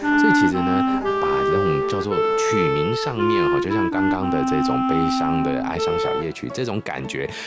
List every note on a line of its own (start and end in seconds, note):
0.02 0.52 D4
0.52 1.02 C4
1.02 2.06 G4
2.08 3.13 A4
3.16 3.66 F4
3.66 3.90 E4
3.90 4.16 D4
4.19 5.74 C4
5.74 6.25 A4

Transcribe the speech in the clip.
所以其实呢，把这种叫做曲名上面哈，就像刚刚的这种悲伤的哀伤小夜曲这种感觉，